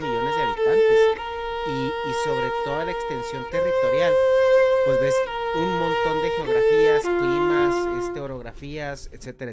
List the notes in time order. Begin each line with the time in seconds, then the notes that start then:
0.00 A#4
0.57 A4
1.17 A#4
3.51 C5
5.26 A#4
6.46 A4
7.04 F4